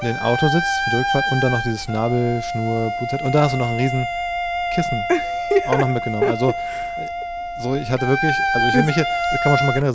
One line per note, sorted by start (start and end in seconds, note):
0.00 1.87 G5
1.87 7.96 F5
7.97 8.87 G5
8.87 9.81 F5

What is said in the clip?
den Autositz für die Rückfahrt und dann noch dieses Nabelschnur, Blutzett und da hast du noch ein riesen Kissen auch noch mitgenommen. Also äh, so, ich hatte wirklich, also ich will mich hier, das kann man schon mal generell